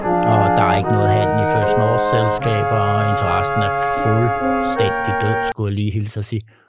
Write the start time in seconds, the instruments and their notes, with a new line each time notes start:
0.00 tuba F3, trombone D4, flute G#4 F5
0.81 tuba D#3, trombone D#4, flute F#4 F#5
1.20 flute A#4
1.60 tuba G#3, flute C5
2.39 tuba C#3, trombone G#4, flute C#5 F5
3.96 tuba C#4
4.40 tuba C4
4.75 tuba A#3, trombone A#4, flute G5